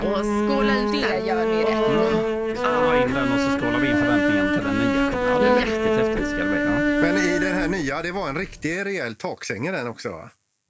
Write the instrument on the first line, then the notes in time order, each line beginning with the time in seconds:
cello
0.00 G#3
1.01 A3
2.55 B3
3.11 C#4
3.59 D4
4.62 C#4
5.12 B3
5.65 A3
6.18 D4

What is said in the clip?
och skåla ut Det den. gör ni rätt och, i. skålar Ja. in den och så skålar vi in förväntningarna till den nya kommer. Ja, det blir Ja. riktigt häftigt ska det bli. Ja. Men i den här nya, det var en riktig rejäl taksäng den också va?